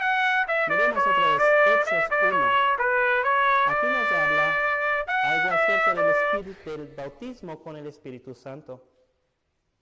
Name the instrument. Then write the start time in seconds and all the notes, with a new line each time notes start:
trumpet
0.00 F#5
0.47 E5
0.69 D5
0.95 C#5
1.38 D5
1.85 E5
2.10 D5
2.31 C#5
2.78 B4
3.23 C#5
3.69 D5
5.07 F#5
5.50 E5
5.96 D5